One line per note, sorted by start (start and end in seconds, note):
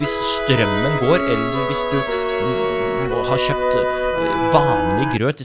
0.00 0.51 E4
0.00 2.07 G#4
0.00 1.01 B4
0.00 3.10 E5
0.52 1.03 D#4
1.01 1.52 C#4
1.01 3.08 C#5
1.52 2.04 B3
2.05 3.09 A#3
2.05 4.14 F#4
3.09 4.11 B3
3.09 5.16 B4
3.09 4.16 D#5
4.11 5.15 E3
4.11 4.64 E4
4.11 5.17 G#5
4.64 5.16 D#4